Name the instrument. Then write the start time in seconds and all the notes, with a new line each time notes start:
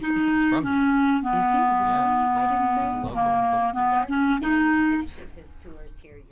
clarinet
0.00 D#4
0.62 C#4
1.22 B3
3.14 A#3
3.73 B3
4.08 C#4
4.40 D#4